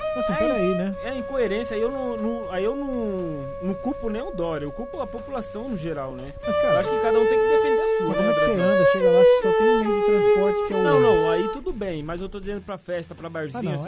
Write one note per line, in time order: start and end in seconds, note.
0.00 0.85 D#5
0.85 6.42 C#5
6.42 6.84 D5
6.84 8.12 A4
8.12 8.55 D5
8.58 9.00 C#5
9.00 9.41 B4
9.41 9.84 A4
9.84 10.70 G#4
10.71 11.57 A4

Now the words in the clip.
Então, assim, É, peraí, né? É incoerência, aí eu não, não- aí eu não, não culpo nem o Dória, eu culpo a população no geral, né? Mas, cara, eu acho que cada um tem que defender a sua, mas né, como é que você anda? Chega lá, só tem um meio de transporte que é o Não, ônibus. não, aí tudo bem, mas eu tô dizendo pra festa, pra Ah, barzinho, não, essas